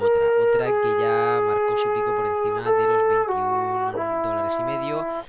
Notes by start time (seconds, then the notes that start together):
0.00 A#4
0.65 G#4
2.65 A4
3.28 F#4
3.96 E4